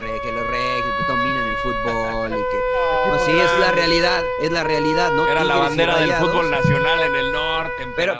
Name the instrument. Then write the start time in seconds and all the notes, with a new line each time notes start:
oboe
0.00 C#5
2.30 B4
4.61 A#4
5.76 B4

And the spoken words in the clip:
re- que los regios dominan el fútbol y que... No, Pues sí, es la realidad, es la realidad, ¿no? Era la Tigres bandera del fútbol nacional en el norte, Pero, emperador.